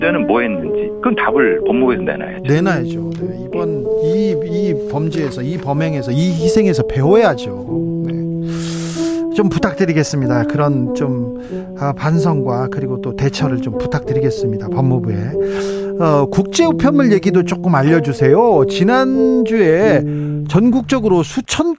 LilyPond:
\new Staff \with { instrumentName = "tuba" } { \time 4/4 \tempo 4 = 94 d'8 cis'8 gis4 a8 g8 fis4 | e4 fis8 gis8 a4 gis4 | fis4 cis'4 a4 b4 | e2 e'4 cis'4 |
d'4 b4 fis4 g4~ | g4 c'8 b8 a8 g8 f4 | g2 e4 f4 | ais8 a8 g4 a4 d4 | }